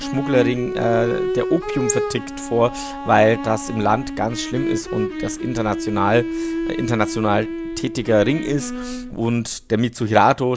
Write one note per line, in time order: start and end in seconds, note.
0.00 0.54 C#4
0.55 1.61 F#4
1.61 2.14 G#4
2.14 4.29 C#4
4.29 4.54 D#4
4.54 4.81 E4
4.85 5.10 F#4
5.10 5.37 D#4
5.39 8.04 E4
8.04 8.57 D#4
8.57 9.11 B3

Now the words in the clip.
Schmugglerring, äh, der Opium vertickt, vor, weil das im Land ganz schlimm ist und das international, äh, international tätiger Ring ist und der Mitsuhirato